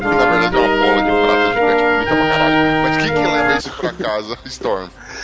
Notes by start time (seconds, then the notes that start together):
0.00 G#3 D4 F4 F5
0.27 F3
0.50 G3 D#4 A#4 D#5
0.81 F5
1.05 G#3 C5
1.53 A#3 D4 A#4
2.05 D#3 D#4 G5
3.07 A#3 D4 F5
3.35 G#4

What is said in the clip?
Na verdade é uma bola de prata gigante, bonita pra caralho. Mas quem que leva isso pra casa, Storm?